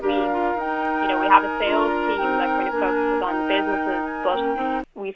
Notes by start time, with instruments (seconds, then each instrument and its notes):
0.00 bassoon D4, clarinet G4, oboe A#4, flute F5
0.31 clarinet F4
0.54 bassoon D#4, clarinet D#4, flute G5
1.35 flute G#5
1.62 bassoon D4, clarinet F4, flute A#5
2.16 bassoon C4, clarinet D#4, flute G5
2.70 bassoon A#3, clarinet D4, flute G#5
3.24 bassoon D#4, clarinet D#4, flute G5
4.05 flute G#5
4.29 bassoon A#3, clarinet C#4, flute G5
4.55 bassoon C4, clarinet D#4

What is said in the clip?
We, you know, we have a sales team that kind of focuses on the businesses, but we've